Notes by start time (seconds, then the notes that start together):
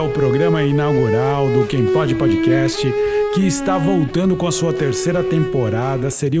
0.00 G#4
0.70 A4
1.35 G#4
1.72 F#4
2.05 E4
2.73 G#4
3.39 C#4
4.09 F#4